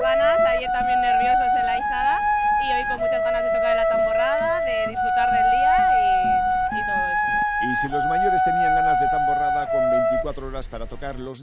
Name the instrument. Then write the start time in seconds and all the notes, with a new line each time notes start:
flute
0.00 E5
0.62 F#5
1.78 G#5
2.97 E5
4.90 F#5
6.68 G#5
7.89 F#5
9.65 E5